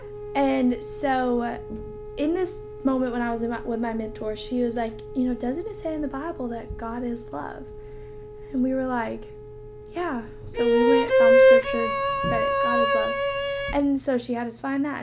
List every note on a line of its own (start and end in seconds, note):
0.00 10.53 G#4
10.55 11.07 A#4
11.09 11.62 C5
11.63 13.73 C#5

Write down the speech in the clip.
And so, uh, in this moment when I was my, with my mentor, she was like, you know, doesn't it say in the Bible that God is love? And we were like, yeah. So we went, found the scripture, read it, God is love. And so she had us find that.